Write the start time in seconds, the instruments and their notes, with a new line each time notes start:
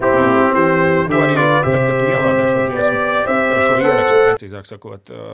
0.00 tuba C4, trombone C4, horn E4, trumpet G4
0.53 tuba E3, horn G4, trumpet C5
1.07 tuba D3, trombone G4, horn C5, trumpet E5
1.36 trombone F4, horn B4, trumpet D5
1.62 tuba C3, trombone G4, horn C5, trumpet E5
2.17 tuba C4
2.70 tuba B3, horn D5, trumpet D5
3.24 tuba C4, horn C5, trumpet E5
3.79 tuba B3, trombone A4, trumpet F#5
4.09 tuba A3